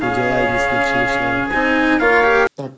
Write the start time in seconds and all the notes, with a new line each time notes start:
0.00 C#3 C#4 G#4 F5
1.49 C4 D#4 G#5
1.99 A#3 F4 C#5 F5
2.23 G4